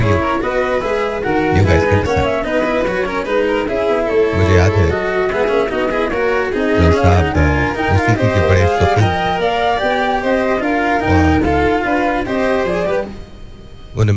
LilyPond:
<<
  \new Staff \with { instrumentName = "flute" } { \time 4/4 \tempo 4 = 147 cis''4 dis''4 e''4 fis''4 | gis''4 fis''8 e''8 dis''4 cis''4 | b'4 e''4 cis''2 | dis''4 e''4 dis''4 cis''4 |
dis''4 f''8 fis''8 gis''4 g''8 f''8 | dis''4 f''4 g''4 f''4 | g''4 dis''4 f''4 g''4 | f''2 dis''4 d''4 | }
  \new Staff \with { instrumentName = "violin" } { \time 4/4 gis'8 ais'8 b'2 ais'4 | b'4 cis''4 b'4. ais'8 | b'8 ais'8 gis'4 a'2~ | a'4 gis'4 fis'8 gis'8 ais'4 |
gis'2 ais'2 | c''4. d''8 dis''4 d''4~ | d''4 c''4 ais'2 | a'4 b'4 c''4. b'8 | }
  \new Staff \with { instrumentName = "cello" } { \time 4/4 e'4 fis'4 gis'4 fis'4 | e'8 dis'8 cis'4 dis'8 e'8 fis'8 cis'8 | dis'4 e'2. | fis'4 b8 cis'8 dis'8 e'8 fis'4 |
dis'4 cis'8 dis'8 f'4 dis'8 f'8 | g'4 gis'4 ais'2 | g'2 f'4 dis'4 | f'2 g'4 gis'8 g'8 | }
  \new Staff \with { instrumentName = "tuba" } { \time 4/4 cis'4 b4 gis4 dis4 | gis4 ais4 b4 fis4 | gis4 cis'8 b8 a4. gis8 | fis4 gis8 ais8 b4 ais4 |
c'4 cis'4 d'4 dis'4 | c'8 ais8 gis8 g8 f4 ais4 | b4 c'4 d'4 dis'4~ | dis'4 d'4 c'4 f8 g8 | }
>>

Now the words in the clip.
you you guys can decide मुझे याद है जल साहब मौसीकी के बड़े शौकीन थे और उन्हें